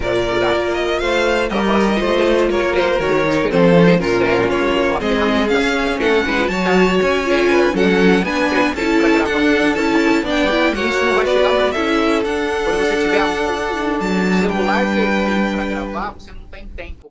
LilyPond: <<
  \new Staff \with { instrumentName = "violin" } { \time 4/4 \tempo 4 = 120 d''4. dis''8 f''4 dis''4~ | dis''4 cis''8 c''8 cis''4 c''4 | ais'4 cis''4 dis''4 f''4 | fis''4 a''4 gis''4. fis''8~ |
fis''8 gis''4 a''4 fis''4 a''8~ | a''8 g''4 fis''4 d''4 e''8~ | e''8 fis''2.~ fis''8 | a''4 g''2. | }
  \new Staff \with { instrumentName = "violin" } { \time 4/4 ais'2 c''4 ais'4 | c''4 ais'2 a'4 | f'2 gis'2 | a'8 b'8 cis''2 b'8 a'8~ |
a'8 b'4 a'2~ a'8~ | a'8 d''4 cis''4 b'4 a'8~ | a'1~ | a'4 b'2. | }
  \new Staff \with { instrumentName = "viola" } { \time 4/4 f'2. g'4 | f'2 fis'8 dis'8 c'8 cis'16 dis'16 | cis'2 c'4 cis'4~ | cis'4 fis'4. f'4 cis'8~ |
cis'8 d'4 e'4 d'4 e'8~ | e'8 d'8 e'8 fis'2 e'8~ | e'8 d'2.~ d'8~ | d'1 | }
  \new Staff \with { instrumentName = "cello" } { \time 4/4 ais,4 ais4 a4 g4 | a4 ais4 dis4 f4 | ais,4 ais4 gis4 cis'4 | a8 gis8 fis4 cis'4. fis8~ |
fis8 b4 cis'4 d'4 cis'8~ | cis'8 b4 ais4 b4 cis'8~ | cis'8 d'2.~ d'8 | fis4 g2. | }
>>